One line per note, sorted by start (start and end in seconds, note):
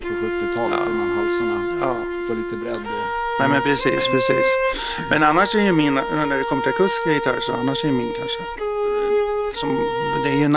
0.03 2.84 F4
2.84 3.79 A#4
3.79 4.74 C5
4.76 8.57 A#4
8.58 9.53 G#4
9.54 10.45 A#4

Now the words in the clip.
på 70-talet Ja. innan halsarna Ja. får lite bredd. Och... Nej men precis, precis. Men annars är ju min, när det kommer till akustiska gitarrer så annars är min kanske, eh, som, det är ju en